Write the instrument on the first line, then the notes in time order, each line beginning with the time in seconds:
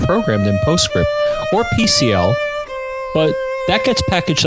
violin
0.00 D#5
0.89 D5
1.32 D#5
1.56 F5
1.78 D5
2.67 C5